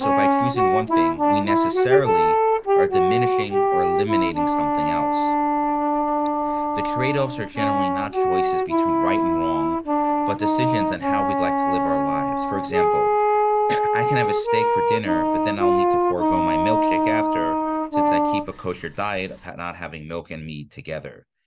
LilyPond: \new Staff \with { instrumentName = "saxophone" } { \time 4/4 \tempo 4 = 104 cis'4 fis'8 e'8 d'8 e'8 fis'16 g'16 a'8~ | a'8 g'8 fis'4 g'4 e'8 d'8~ | d'1~ | d'4 cis'4 fis'4 e'4~ |
e'4 d'4 dis'4 cis'4~ | cis'2 gis'2~ | gis'4 ais'4 dis'4 f'4 | dis'2. d'4 | }